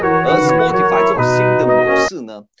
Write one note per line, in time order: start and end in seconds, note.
0.00 0.26 E3
0.00 0.93 F#4
0.00 0.23 A#4
0.00 0.25 C#5
0.25 0.49 D#3
0.25 0.71 B4
0.25 0.48 F#5
0.48 0.72 E3
0.48 0.58 C#5
0.58 0.70 F#5
0.71 1.17 F#3
0.71 1.16 A#4
0.71 1.17 C#5
0.93 1.16 E4
1.16 1.63 B2
1.16 1.86 D#4
1.16 2.08 F#4
1.16 1.63 B4
1.65 1.88 B3
1.65 2.08 D#5
1.86 2.08 A#3
1.86 2.08 C#4